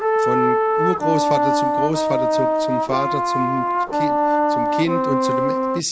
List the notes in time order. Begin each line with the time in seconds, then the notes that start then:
0.00 A4
0.99 D4
1.92 D#4
2.91 F4
3.91 D4
4.85 C4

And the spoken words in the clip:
Von Urgroßvater zum Großvater, zu, zum Vater, zum Kind, zum kind und zu dem, bis